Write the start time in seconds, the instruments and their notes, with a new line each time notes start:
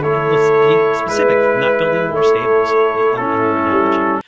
0.00 tuba A3, trombone E4, horn A4, trumpet C#5
1.07 tuba G#3, horn B4, trumpet B4
2.10 tuba A3, horn A4, trumpet C#5
3.16 trombone C#4, horn E4, trumpet A4
3.69 tuba G3